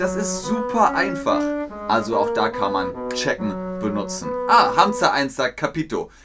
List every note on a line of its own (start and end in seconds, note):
0.01 0.42 F#3
0.42 0.83 B3
0.83 1.25 C#4
1.26 1.68 D4
1.69 2.09 G#3
2.09 2.51 A#3
2.51 2.92 B3
2.92 3.34 B2
3.37 4.21 F#3
4.21 5.05 B3